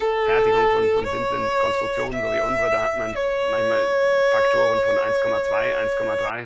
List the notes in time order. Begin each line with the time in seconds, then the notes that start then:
0.00 A4
1.04 C#5
2.12 E5
3.15 C#5